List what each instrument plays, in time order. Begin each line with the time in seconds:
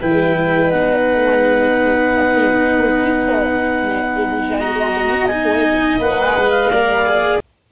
0.00 tuba E3, cello E4, violin B4, clarinet G5
0.71 tuba B3, cello D#4, clarinet F#5
4.59 cello F#4, violin D#5, clarinet A#5
5.27 cello D#4, clarinet G#5
5.99 tuba A#3, cello B4, clarinet F#5
6.36 tuba G#3
6.50 clarinet F5
6.70 tuba A#3, cello A#4, violin D5
7.05 cello G#4